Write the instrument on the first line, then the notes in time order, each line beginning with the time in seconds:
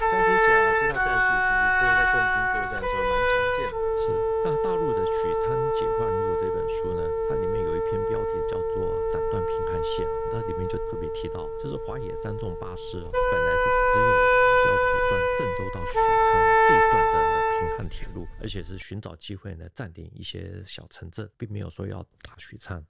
oboe
0.00 A4
0.94 F#4
2.81 B4
3.72 A4
13.13 B4
15.94 A4